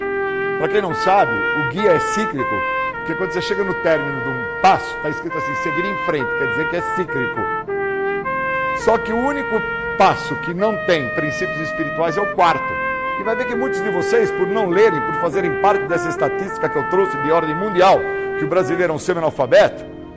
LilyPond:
\new Staff \with { instrumentName = "trumpet" } { \time 4/4 \tempo 4 = 102 g'4. a'8 ais'4 a'4 | c''4 ais'2.~ | ais'4 c''4. ais'4 a'8 | ais'8 a'8 g'4 c''4 ais'4~ |
ais'2 dis''2~ | dis''8 d''8 c''4. b'8 g'4~ | g'4 a'4 g'4 f'8 g'8 | a'2~ a'8 g'4 fis'8 | }